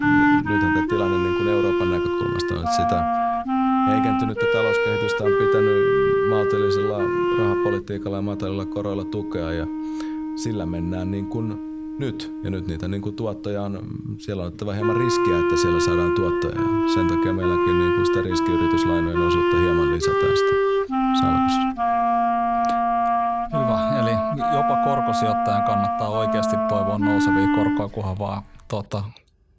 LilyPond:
\new Staff \with { instrumentName = "clarinet" } { \time 4/4 \tempo 4 = 69 d'8 dis'8 f'2 ais4 | c'4 ais'4 g'2 | f'4 dis'2.~ | dis'1~ |
dis'4 f'2 e'4 | f'4 e'4 f'4 g'4 | c'4 ais2 a4 | ais2 a4 d'4 | }